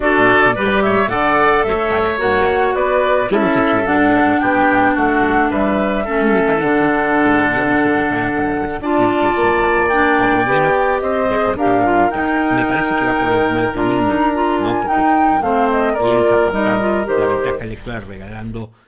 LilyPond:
<<
  \new Staff \with { instrumentName = "flute" } { \time 4/4 \tempo 4 = 109 d''4. e''8 fis''4 e''4 | fis''4 d''4 e''4 fis''4 | g''4 fis''4 e''2 | fis''1 |
a''2 g''2 | dis''4 f''4 g''2~ | g''4 ais''4. gis''8 g''4 | f''8 dis''8 d''4 dis''4 c''4 | }
  \new Staff \with { instrumentName = "oboe" } { \time 4/4 a'4 b'8 cis''8 d''4 cis''4~ | cis''4 b'4 a'2 | g'4 fis'4 b'4 a'4~ | a'1 |
d''1 | c''4 ais'2.~ | ais'1 | c''4 ais'2. | }
  \new Staff \with { instrumentName = "clarinet" } { \time 4/4 fis'4 g'4 a'2 | fis'2 e'4 d'4~ | d'2. cis'4 | d'1 |
f'2 d'4 g'4~ | g'8 gis'8 g'8 f'8 dis'2~ | dis'4 f'8 dis'8 f'4 dis'4 | c'4 f'4 dis'8 f'8 g'4 | }
  \new Staff \with { instrumentName = "bassoon" } { \time 4/4 d'4 g4 d4 a4 | ais4 b4 cis'4 d'4 | b4 a4 g4 a4 | d1 |
d'4 ais2 b4 | c'4 d'4 dis'2 | dis4 d'2 dis'4 | a4 ais4 g4 dis4 | }
>>